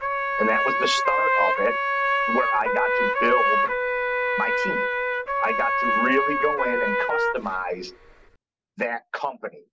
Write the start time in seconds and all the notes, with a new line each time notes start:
0.00 C#5
1.05 C5
1.55 C#5
2.64 B4
3.14 C#5
3.68 B4
5.26 C#5
6.57 B4
7.10 A#4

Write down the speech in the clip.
and that was the start of it where I got to build my team. I got to really go in and customize that company.